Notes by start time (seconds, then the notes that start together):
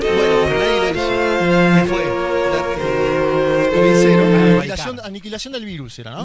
0.00 F#4 A4 D#5
0.06 C4
0.47 A#3 A#4
0.92 A3 F4 C5 F5
1.39 F3
1.86 A#3 A#4 C#5
2.77 D#3 F#4 C5
3.70 F3 F4 A4
4.15 D#4